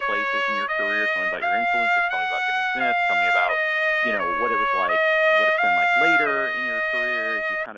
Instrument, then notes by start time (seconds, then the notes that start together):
trumpet
0.00 C#5
0.68 D#5
1.41 F5
2.10 F#5
2.79 F5
3.49 D#5
4.18 C#5
4.88 D#5
5.58 F5
6.26 D#5